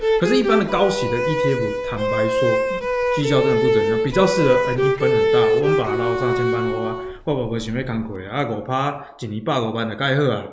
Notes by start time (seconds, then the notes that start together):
0.00 A4
0.23 G#4
0.43 G4
0.68 B4
1.96 C5
2.81 B4
3.22 A4
4.12 B4
4.76 G4
4.99 A4
5.62 G4
5.86 F#4